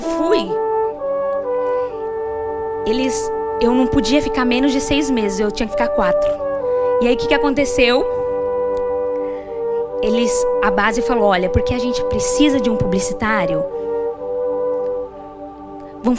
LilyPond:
\new Staff \with { instrumentName = "horn" } { \time 4/4 \tempo 4 = 127 e'4 a'4 cis''4 b'4 | a'1~ | a'1 | d''4. cis''8 b'4 ais'4 |
b'1 | ais'4 b'2 ais'4 | b'1 | cis''4 ais'4 b'2 | }